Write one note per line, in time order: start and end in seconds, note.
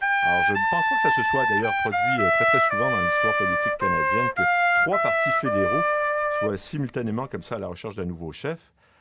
0.00 0.54 G5
0.54 1.62 A5
1.62 1.90 G5
1.91 2.18 F5
2.18 2.70 E5
2.70 3.79 D5
3.80 4.34 C5
4.36 4.90 F5
4.91 5.44 E5
5.44 6.53 D5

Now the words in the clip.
Alors, je ne pense pas que ça se soit d'ailleurs produit euh, très très souvent dans l'histoire politique canadienne que trois partis fédéraux soient simultanément comme ça à la recherche d'un nouveau chef.